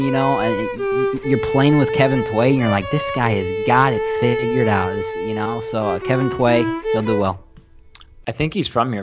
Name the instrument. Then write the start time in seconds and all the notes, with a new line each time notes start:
violin
0.00 B4
0.77 G4
1.22 A4
2.58 D5
2.81 C#5
3.22 A4
5.79 G4
6.01 F#4
6.46 E4
6.83 A4
7.04 B4